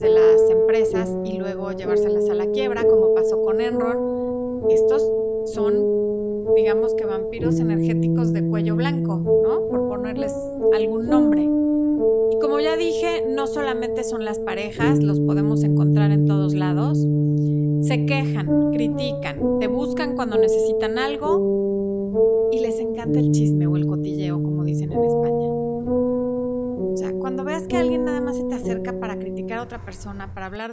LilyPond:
\new Staff \with { instrumentName = "tuba" } { \time 4/4 \tempo 4 = 65 a4 fis4 gis4 a4 | b4 a4 gis4 a4 | e2 a8 b8 cis'8 a8 | d'4 a2. |
d1 | d'8 cis'8 b4 a4 g4 | a4 d2 ais4 | b4 fis4 b4 fis4 | }